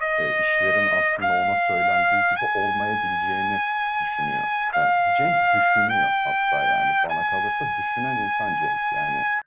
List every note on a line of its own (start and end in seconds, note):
0.00 1.18 D#5
1.21 2.36 F5
2.36 4.71 G#5
4.72 5.89 F5
5.89 7.07 G5
7.09 9.42 G#5